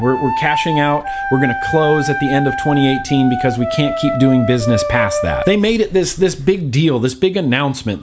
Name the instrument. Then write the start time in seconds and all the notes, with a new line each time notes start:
flute
0.00 A5
1.03 G5
3.05 F#5
3.57 E5
4.58 D5